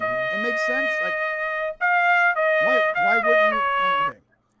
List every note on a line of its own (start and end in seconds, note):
0.00 1.76 D#5
1.80 2.35 F5
2.35 2.94 D#5
2.94 3.23 F5
3.23 3.51 D#5
3.51 4.10 C#5